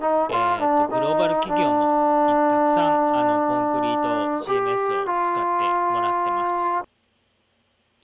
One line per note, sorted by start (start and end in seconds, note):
0.00 0.30 D#4
0.31 0.59 F4
0.59 0.88 D4
0.90 1.47 D#4
1.47 4.44 D4
4.47 5.06 G4
5.06 6.84 F4